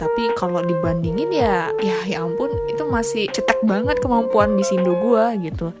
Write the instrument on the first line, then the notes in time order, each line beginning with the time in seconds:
horn
0.01 A#4
0.40 C5
1.04 A#4
1.63 A4
2.06 A#4
3.29 C5
3.70 B4
4.09 C5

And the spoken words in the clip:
tapi kalau dibandingin ya ya ya ampun itu masih cetek banget kemampuan bisindo gue gitu.